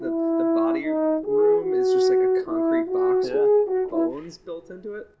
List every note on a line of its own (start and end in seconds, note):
0.00 0.81 E4
0.81 1.22 D#4
1.23 1.60 G#4
1.60 2.43 F#4
2.46 2.86 E4
2.86 3.27 F#4
3.30 3.67 G#4
3.67 3.87 F#4
3.92 4.12 E4